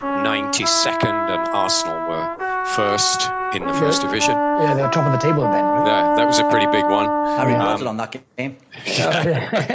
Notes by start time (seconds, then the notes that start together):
0.01 C#4
0.61 E4
2.39 F#4
3.62 C#4
4.18 D4
4.81 E4
5.40 D4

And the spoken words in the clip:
92nd and Arsenal were first in the first yeah, division. Yeah, they're top of the table then, right? Yeah, that was a pretty big one. I reported um, on that game.